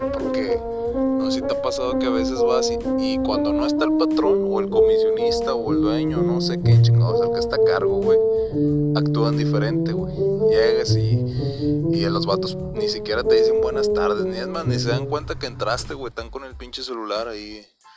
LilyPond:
\new Staff \with { instrumentName = "tuba" } { \time 4/4 \tempo 4 = 127 cis'8 c'8 ais4 c'4 cis'4 | c'4 ais4 c'4 d'4 | dis'4 g4 a4 ais4 | dis4 f4 ais,4 ais4 |
a8 g8 a4 d2~ | d8 e8 fis8 g8 a4 a,8 b,8 | cis8 d8 e4 fis4 gis4 | a4 gis4 fis4 b,8 cis8 | }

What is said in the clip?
Porque no sé si te ha pasado que a veces vas y, y cuando no está el patrón o el comisionista o el dueño, no sé qué chingados, el que está a cargo, güey, actúan diferente, güey. Llegas y, y a los vatos ni siquiera te dicen buenas tardes, ni es más, ni se dan cuenta que entraste, güey, están con el pinche celular ahí